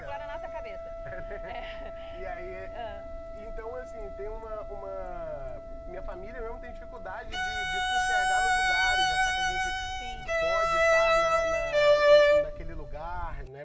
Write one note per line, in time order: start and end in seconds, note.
0.00 7.32 E5
7.33 10.25 F#5
10.27 11.72 E5
11.72 12.45 D5